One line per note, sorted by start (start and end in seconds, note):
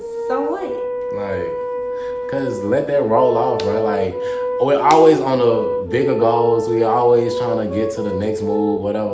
0.00 0.58 A#4
0.58 2.93 B4
2.94 4.10 A4
4.10 4.69 B4
4.70 5.29 F#4
5.29 5.86 B4
5.86 7.03 A4
7.05 7.64 B4
7.67 7.95 C#5
7.95 8.24 B4
8.25 8.83 A4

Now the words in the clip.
so what? Like, cause let that roll off, bro. Like, we're always on the bigger goals. We always trying to get to the next move, whatever,